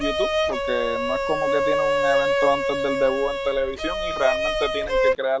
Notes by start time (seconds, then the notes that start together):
0.00 D#5
0.52 C#5
3.78 D#5
4.88 C5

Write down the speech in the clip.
YouTube porque no es como que tienen un evento antes del debut en televisión y realmente tienen que crear